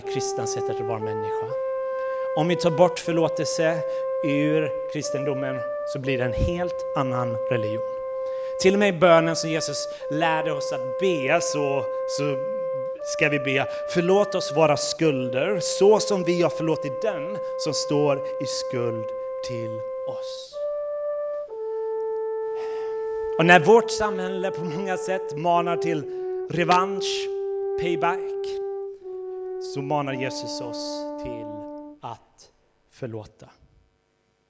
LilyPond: \new Staff \with { instrumentName = "horn" } { \time 4/4 \tempo 4 = 60 g'4 a'8 c''4 b'8 c''4~ | c''4 d''4 c''2~ | c''4 d''4 c''2~ | c''4 d''2 c''4~ |
c''1~ | c''8 d''4 a'2~ a'8~ | a'4. g'8 fis'8 g'4.~ | g'4 fis'4 d'2 | }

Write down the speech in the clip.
kristna sättet att vara människa. Om vi tar bort förlåtelse ur kristendomen så blir det en helt annan religion. Till och med i bönen som Jesus lärde oss att be så, så ska vi be förlåt oss våra skulder så som vi har förlåtit den som står i skuld till oss. Och när vårt samhälle på många sätt manar till revansch, payback, så manar Jesus oss till att förlåta.